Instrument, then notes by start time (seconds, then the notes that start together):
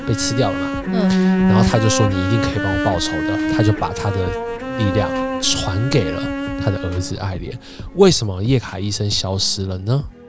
cello
0.00 C#4
0.86 F#3
1.70 C4
2.11 C#4
2.55 D4
2.93 D#4
3.78 A#3
4.60 C4
5.42 C#4